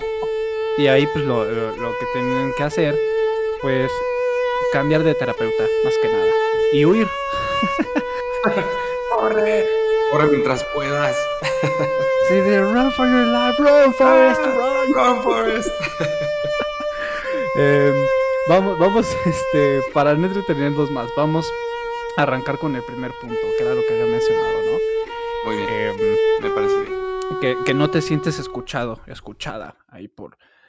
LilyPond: \new Staff \with { instrumentName = "violin" } { \time 4/4 \tempo 4 = 67 a'2 b'4 a'4 | b'2 a'4.~ a'16 cis''16~ | cis''8. b'4. a'4. d''16~ | d''8. c''4. d''4 c''8.~ |
c''4~ c''16 d''2 c''8.~ | c''8. ais'8 c''4 ais'4.~ ais'16~ | ais'2 a'2 | ais'4 a'8 g'8 fis'2 | }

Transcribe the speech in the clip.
y ahí, pues, lo, que tienen que hacer, pues, cambiar de terapeuta, más que nada. Y huir. ¡Corre! Corre mientras puedas. Sí, de run for your life, run, Forest, ah, run. Run, Forest. Em, vamos, vamos, este, para no entretenerlos más, vamos a arrancar con el primer punto, que era lo que había mencionado, ¿no? Muy bien. Em, me parece bien. Que, que, no te sientes escuchado, escuchada ahí por,